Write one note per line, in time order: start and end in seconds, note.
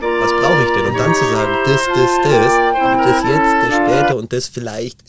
0.00 0.92 A#3
0.00 0.91 F4
0.00 0.92 D5
0.00 1.86 A#5
0.91 1.40 D#4
0.91 1.82 G4
0.91 1.37 C#5
1.37 1.83 E4
1.37 2.29 C5
1.83 2.28 F4
1.83 2.75 F4
1.83 2.30 A5
2.28 2.74 A#3
2.28 2.73 D5
2.28 3.20 G5
2.73 3.23 C4
2.73 3.66 E4
2.73 2.96 C5
2.97 3.20 A#4
3.20 3.67 C#4
3.20 3.90 A4
3.20 3.66 A5
3.67 4.12 D4
3.67 4.12 F4
3.67 4.12 F5
3.90 4.12 B4